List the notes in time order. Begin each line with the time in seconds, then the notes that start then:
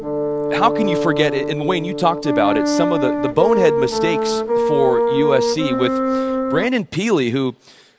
0.00 D3
2.22 D4
3.35 A#3
3.89 A3
4.46 A#3
5.56 C4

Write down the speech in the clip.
How can you forget it? And Wayne, you talked about it. Some of the, the bonehead mistakes for USC with Brandon Pili, who